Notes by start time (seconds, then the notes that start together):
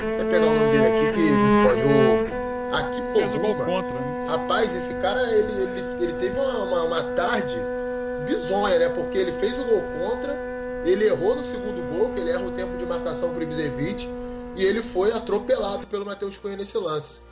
0.00 A3
1.13 G#3
1.70 A3
2.30 B3